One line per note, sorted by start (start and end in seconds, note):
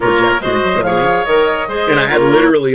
0.00 0.40 A#3
0.00 0.41 F4
0.00 0.41 A#4
0.00 0.42 C#5
0.40 0.61 G#3
0.40 0.84 F#4
0.40 0.83 C5
0.40 0.83 D#5
0.64 0.82 F#3
0.82 1.24 F3
0.82 1.26 G#4
0.82 1.68 C#5
0.82 1.24 F5
1.24 1.67 D#3
1.24 1.68 A#4
1.24 2.08 D#5
1.67 2.09 G#3
1.67 2.08 G#4
1.67 2.08 C5
2.08 2.51 A#3
2.08 2.50 F4
2.08 2.50 A#4
2.08 2.51 C#5